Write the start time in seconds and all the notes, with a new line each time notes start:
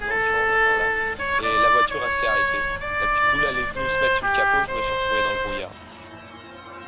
0.00 A4
1.18 C#5
1.42 D5
1.89 C#5
2.79 D5
3.75 C5
4.21 G4
4.67 C5